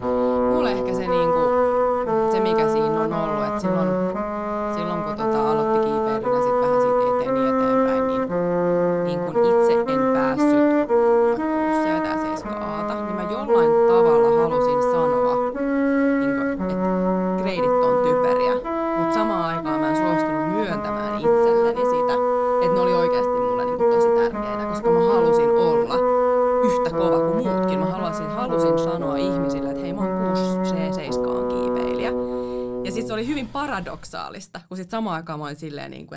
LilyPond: \new Staff \with { instrumentName = "bassoon" } { \time 4/4 \tempo 4 = 58 b,4 b4 a4 gis8 fis8 | gis4 a4 b4 c'4 | f4 ais8 c'8 d'8 ais8 dis'4 | gis4 ais4 b4 cis'4 |
fis4 b4 e'4 dis'4 | gis8 ais8 b2 ais8 gis8 | ais4 b4 e8 fis8 gis8 e8 | cis4 fis4 b,2 | }